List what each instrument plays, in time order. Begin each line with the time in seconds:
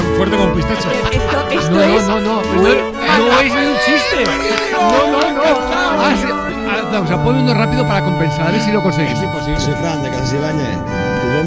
0.00 double bass A3, trombone C#4, violin E4 A4
0.28 trombone D4, violin B4
0.54 trombone E4, violin C#5
0.61 violin A4
1.16 double bass G#3, trombone F#4, violin D5
1.48 double bass F#3
1.75 double bass G#3, trombone E4, violin B4 E5
2.33 double bass A3, violin A4 C#5
2.91 double bass A#3, trombone C#4, violin C#5 F#5
3.50 double bass B3, trombone F#4, violin B4 D5
4.09 double bass C#4, trombone E4, violin E5
4.42 violin A4
4.70 trombone D4, double bass D4, violin F#5
5.30 double bass B3, violin B4
5.87 double bass G3, violin E5
6.46 double bass A3, trombone C#4, violin A4
7.04 double bass D3, trombone D4, violin F#5
9.70 double bass D4
10.29 double bass C4
10.86 double bass B3, violin B4 G5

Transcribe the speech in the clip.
fuerte como un pistacho. Esto, esto No, no, es no, no, no, muy no es ni un chiste. No, no, no. Ah, sí, ah, o sea, ponme uno rápido para compensar, a ver si lo conseguimos. imposible. Soy Fran de Casas Ibáñez. Dice, Yo en